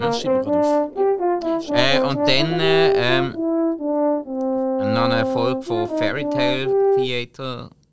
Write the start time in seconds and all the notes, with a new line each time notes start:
0.00 A#3
0.24 C4
0.45 D4
0.95 G4
1.19 F4
1.41 E4
1.67 D4
1.88 C4
2.12 D4
2.36 E4
2.49 F4
2.59 G4
3.07 F4
3.33 E4
3.79 D4
4.24 C4
5.66 F4
5.88 D#4
6.14 D4
6.61 G4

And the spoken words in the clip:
Das schreiben wir gerade auf. Äh, und dann äh, ähm, noch ein Erfolg von Fairy Tale Theater